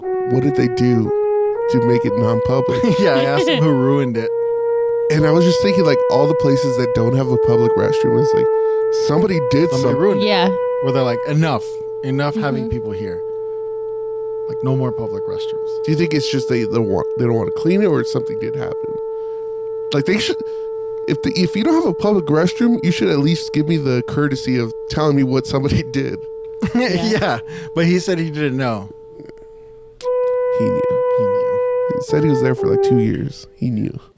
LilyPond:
\new Staff \with { instrumentName = "horn" } { \time 4/4 \tempo 4 = 58 fis'4 gis'8 ais'8 b'2 | ais'4 b'2 a'4~ | a'4 b'2 a'4~ | a'1~ |
a'1~ | a'1~ | a'1~ | a'4 b'2 a'8 g'8 | }